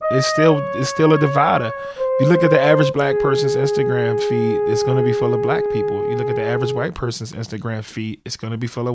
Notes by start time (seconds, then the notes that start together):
0.00 D#5
0.48 C#5
1.96 C5
2.95 G#4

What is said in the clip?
It's still it's still a divider you look at the average black person's Instagram feed, it's going to be full of black people. You look at the average white person's Instagram feed, it's going to be full of